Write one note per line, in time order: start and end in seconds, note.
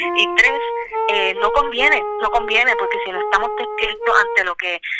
0.00 0.43 F4
0.43 0.87 A#4
0.90 1.33 A4
1.33 1.75 A#4
1.75 2.63 G#4
2.65 3.09 A#4
3.12 3.98 G#4
3.98 4.41 A#4